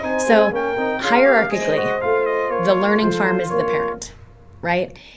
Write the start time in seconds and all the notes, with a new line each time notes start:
0.00 C4 D#4 C5 G#5
0.26 G#3 C4
0.50 A#3 C#4 A#4 G5
0.76 C4 D#4
1.00 C#4 F4 G#4 F5
1.25 G4 A#4
1.49 G#3 G#4 C5 D#5
1.76 F#4
2.01 A3 F4 F5
2.25 D#5
2.48 A#3 C#5
2.76 A#4
3.01 F3 A4 C5
3.48 A#3 A#4 C#5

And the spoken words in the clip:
so hierarchically the learning farm is the parent right